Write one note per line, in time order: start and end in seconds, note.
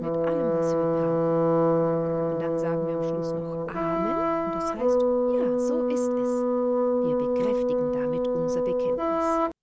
0.00 3.68 E3
3.73 4.76 E4
4.76 8.96 B3
8.96 9.49 E4